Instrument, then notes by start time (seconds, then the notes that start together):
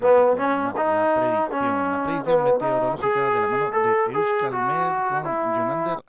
trombone
0.01 B3
0.37 C#4
0.76 D#4
1.50 C#4
2.24 B3
2.60 D#4
3.01 G#4
3.72 A4
4.13 G#4
4.51 F#4
5.24 E4